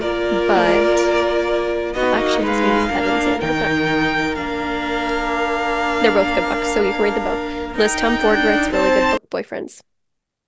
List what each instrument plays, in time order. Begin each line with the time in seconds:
0.00 cello A#3, viola F4, violin A#4 D5
1.93 cello B3, viola D#4, violin F#4 D#5
2.17 cello A#3
2.40 cello G#3, violin B4 F5
2.88 cello A#3, viola D4, violin A#4
3.39 cello D#3, viola D#4, violin G5
4.35 cello A#3, viola D4, violin F5
7.74 cello D#4, viola D#4, violin G5
8.21 cello D4
8.71 cello C4, violin C5 A5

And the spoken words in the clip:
But well, actually his name is Evan Xander, but they're both good books, so you can read them both. Liz Tomforde writes really good book boyfriends,